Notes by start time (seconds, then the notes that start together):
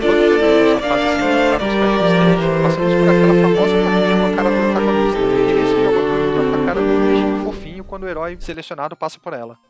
0.00 D4 F4 A4 D5
0.39 C4 E4
0.78 A#3 D4 D5 F5
1.19 A3 C5
1.58 G3 G4 A#4 D5
2.00 F3
2.38 E3 C5
2.76 F3 F4 A4
3.54 F#3 D4 D5
4.32 G3 C5
4.73 G4 A#4
5.13 C3 D#4 A4
5.91 D3 D4 F#4
6.35 C4
6.72 G3 A#3 D4 G4